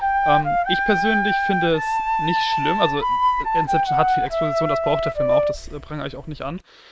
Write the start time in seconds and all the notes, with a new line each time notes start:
0.00 G5
0.44 F5
0.64 G5
1.72 A5
3.00 B5
3.44 A5
3.66 G5
3.85 F#5
4.29 E5
5.15 D5